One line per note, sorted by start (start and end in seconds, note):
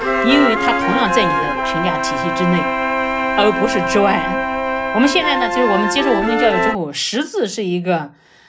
0.00 0.53 C4
0.00 0.52 G4
0.00 0.26 C5
0.00 0.56 E5
0.28 0.54 A#4
0.52 1.06 C#4
0.52 1.55 F4
0.52 0.81 G#4
0.52 0.81 F5
0.81 1.05 A#4
0.81 1.07 G5
1.05 1.32 C4
1.05 6.22 C5
1.05 1.56 G#5
1.32 1.45 A#3
1.45 5.20 C4
1.56 5.20 E4
1.56 5.18 G5
5.20 5.97 F4
5.20 6.75 A5
5.97 6.23 E4
5.97 6.22 G4
6.22 6.51 D4
6.22 6.74 A4
6.22 6.51 F5
6.51 6.75 C4
6.51 6.75 E5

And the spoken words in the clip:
因为它同样在你的评价体系之内，而不是之外。我们现在呢，就是我们接受文明教育之后，识字是一个，